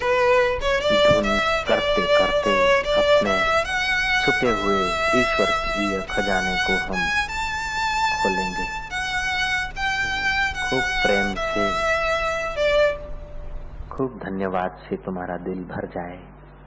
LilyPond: \new Staff \with { instrumentName = "violin" } { \time 4/4 \tempo 4 = 148 b'4. cis''8 d''4 e''4 | d''2 cis''4 d''4 | e''4 fis''2 e''4~ | e''2. fis''4~ |
fis''4 gis''4 a''2~ | a''2 fis''2 | g''2 fis''2 | e''2. d''4 | }